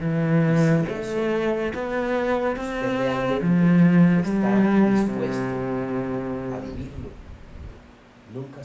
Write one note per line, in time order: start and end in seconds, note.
0.00 0.85 E3
0.88 1.72 A3
1.74 2.56 B3
2.56 3.40 C4
3.41 4.23 F3
4.23 5.07 G3
5.07 6.76 C3